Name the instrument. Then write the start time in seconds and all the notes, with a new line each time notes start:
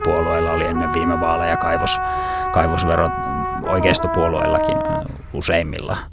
trombone
0.00 G#4
0.73 F#4
3.65 E4
3.80 D#4
3.96 E4
4.32 D#4